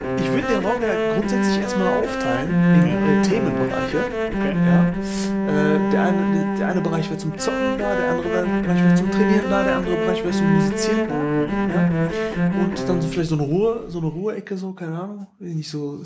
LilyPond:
\new Staff \with { instrumentName = "cello" } { \time 4/4 \tempo 4 = 146 c4 c'8 b8 a4 g4 | b4 c'4 f4 g4 | c4 c'8 b8 a8 g8 f4 | g1~ |
g2 c'4 b4 | a8 g8 f4 g4 c'4 | a4 g4 a4 d4 | g8 f8 e8 a8 f8 g8 c4 | }